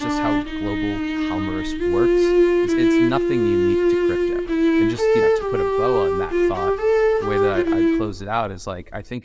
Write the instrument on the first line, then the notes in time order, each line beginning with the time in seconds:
viola
0.00 D4
0.46 D#4
1.79 F4
2.68 E4
3.11 F4
4.48 E4
4.98 A4
5.40 G4
6.31 F4
6.56 G4
6.78 A4
7.22 G4
7.55 F4
7.65 E4